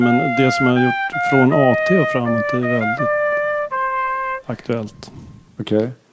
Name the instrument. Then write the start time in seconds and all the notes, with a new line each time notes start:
trumpet
0.00 F5
0.75 G5
1.12 F5
1.49 D#5
2.24 D5
2.62 D#5
2.80 F5
2.97 D5
3.70 C5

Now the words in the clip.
Men det som har gjort från AT och framåt är väldigt aktuellt. Okej.